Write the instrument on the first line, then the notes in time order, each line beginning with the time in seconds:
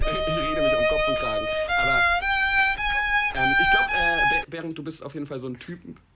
violin
0.02 D#5
1.67 F5
2.21 G5
2.77 G#5
3.35 G5
3.87 G#5